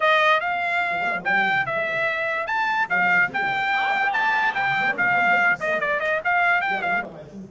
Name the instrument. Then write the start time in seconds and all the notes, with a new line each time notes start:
trumpet
0.00 D#5
0.40 F5
1.24 G5
1.66 E5
2.46 A5
2.89 F5
3.33 G5
4.12 A5
4.54 G5
4.97 F5
5.60 D#5
5.80 D5
6.00 D#5
6.24 F5
6.61 G5
6.82 F5